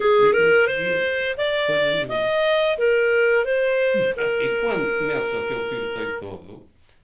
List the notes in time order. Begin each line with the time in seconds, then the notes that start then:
0.00 G#4
0.33 A#4
0.66 C5
1.37 D5
2.08 D#5
2.77 A#4
3.45 C5
4.16 A#4